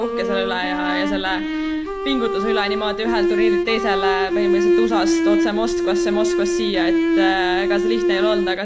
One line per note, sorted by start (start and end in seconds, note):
0.00 0.60 A#3
0.61 1.22 D4
1.25 1.85 D#4
1.85 3.04 G4
3.04 3.66 F4
3.66 4.27 G4
4.29 4.89 F4
4.89 5.50 E4
5.51 6.73 F4
6.73 7.34 E4
7.34 8.56 F4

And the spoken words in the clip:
uhke selle üle ja, ja selle pingutuse üle niimoodi ühelt turniirilt teisele põhimõtteliselt USA-st otse Moskvasse, Moskvast siia, et ega see lihtne ei ole olnud, aga